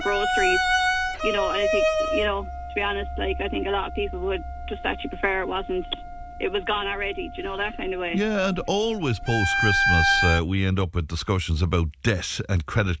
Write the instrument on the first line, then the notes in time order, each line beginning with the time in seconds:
violin
0.00 F#5
1.19 D#5
2.34 F5
9.25 G5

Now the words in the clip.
groceries you know and I think you know to be honest like I think a lot of people would just actually prefer it wasn't it was gone already. Do you know that kind of way? Yeah, and always post Christmas, uh, we end up with discussions about debt and credit